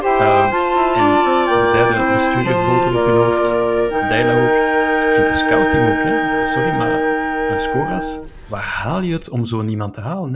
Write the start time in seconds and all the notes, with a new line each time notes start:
0.00 E4 G4 C5 G5
0.50 F4 A5
0.74 E4
0.97 D4 D5
1.23 C4
1.46 A#3 G5
1.94 C4 E4 C5
2.43 F3 F4 A5
2.92 A#3 A#4 D5
3.40 A#2
3.89 D#3 D#4 G5